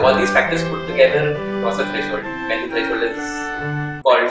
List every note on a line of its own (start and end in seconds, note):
0.00 0.45 G3
0.00 0.44 D4
0.00 0.42 G4
0.00 0.44 B4
0.42 0.86 E3
0.42 0.90 G4
0.42 1.32 C5
0.42 0.89 C5
0.86 1.09 F3
0.86 1.33 A4
0.86 1.79 D5
1.12 1.35 D3
1.33 2.24 G3
1.33 1.74 G4
1.33 2.23 B4
1.74 2.19 D4
1.74 2.21 G5
2.21 2.68 C4
2.21 3.14 E4
2.21 2.68 C5
2.21 2.66 A5
2.68 3.10 C#4
2.68 2.90 A#4
2.68 3.13 G5
2.90 4.02 A4
3.10 3.55 D4
3.10 4.02 D4
3.10 4.02 F#5
3.60 4.02 D3